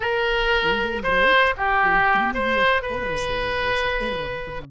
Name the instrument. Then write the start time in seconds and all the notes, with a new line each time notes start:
oboe
0.00 A#4
1.03 C5
1.57 G4
2.33 C5
2.82 B4